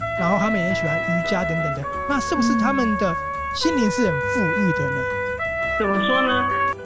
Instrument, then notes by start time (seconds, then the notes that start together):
trumpet
0.00 E5
1.82 C#5
3.61 B4
5.38 E5
5.82 D5
6.28 C#5